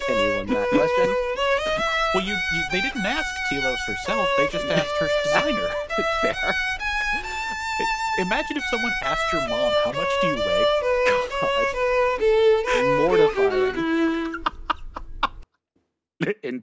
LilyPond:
\new Staff \with { instrumentName = "violin" } { \time 4/4 \tempo 4 = 133 cis''4 b'2 cis''8 dis''8 | e''4 fis''4 g''8 fis''4.~ | fis''4 cis''4 d''2~ | d''4 e''4 fis''4 gis''4 |
a''2. fis''4 | e''4 d''4 cis''4 d''4 | b'4 cis''4 b'4 a'4 | b'4 a'8 g'8 fis'8 e'4. | }